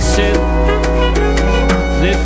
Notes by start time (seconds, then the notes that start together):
0.00 B3 D#4 F#4 B4
1.12 A#3 C#4 F#5